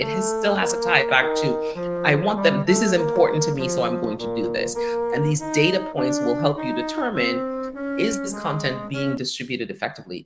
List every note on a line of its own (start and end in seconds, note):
0.01 0.58 A3
0.58 1.17 A#3
1.19 1.74 D#3
1.74 2.34 F3
2.35 2.65 G3
2.66 2.95 A3
2.96 3.55 A#3
3.58 4.17 F3
4.17 4.74 A#2
4.74 5.33 A#3
5.39 5.95 D#4
5.95 6.55 D4
6.56 7.13 D#4
7.13 7.72 C4
7.73 8.31 C#4
8.31 8.90 G#3
8.92 9.17 C#4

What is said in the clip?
It has, still has to tie back to I want them, this is important to me, so I'm going to do this. And these data points will help you determine is this content being distributed effectively?